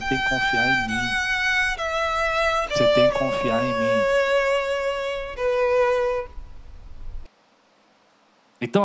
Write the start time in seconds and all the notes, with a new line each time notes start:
0.00 G5
0.88 F#5
1.77 E5
2.69 D5
3.12 C#5
5.36 B4